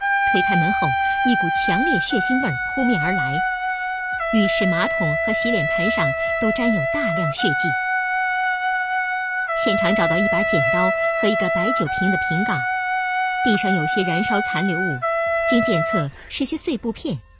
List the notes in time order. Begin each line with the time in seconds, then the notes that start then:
0.00 G5
2.09 F#5
4.19 E5
7.37 F#5
9.48 E5
11.85 F#5
15.00 E5